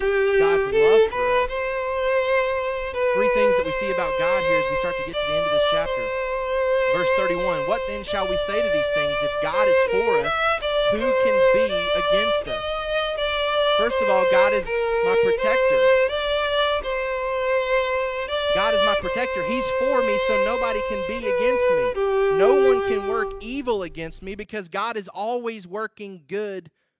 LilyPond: \new Staff \with { instrumentName = "violin" } { \time 4/4 \tempo 4 = 82 g'4 a'8 b'8 c''2 | b'4 c''2 d''4 | c''2. d''4~ | d''4 c''8 ais'8 e''8 d''8 c''4 |
d''4 dis''4 d''4 c''4 | ais'4 c''4 d''4 c''4~ | c''4 d''4 c''2~ | c''4 b'4 g'2 | }